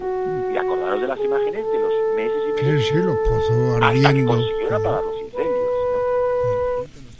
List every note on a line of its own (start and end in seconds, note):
0.00 1.13 F#4
1.16 1.54 G#4
1.54 5.33 A4
5.33 6.85 B4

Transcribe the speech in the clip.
Y acordaros de las imágenes de los meses y meses Sí, sí, los pozos hasta que consiguieron apagar los incendios, ¿no?